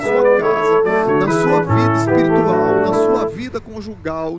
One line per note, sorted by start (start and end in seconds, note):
0.00 0.43 G#3
0.00 0.41 B3
0.00 0.40 B4
0.00 0.21 E5
0.23 0.42 D5
0.40 0.83 A3
0.40 0.82 E4
0.40 1.02 A4
0.40 0.83 C#5
0.83 1.04 F#3
0.83 1.26 A3
0.83 1.05 D5
1.05 1.24 D3
1.05 1.25 F#4
1.05 1.26 C#5
1.24 1.65 E3
1.24 1.46 E4
1.24 1.67 G#4
1.24 1.67 B4
1.48 1.64 D4
1.64 2.08 A2
1.64 2.05 C#4
1.64 2.47 E4
1.64 2.06 A4
2.06 2.49 E3
2.06 2.27 B3
2.06 2.47 G4
2.27 3.30 A3
2.47 2.67 F#3
2.47 3.29 D4
2.47 2.91 F#4
2.67 2.88 G3
2.91 3.33 A3
2.91 3.32 E4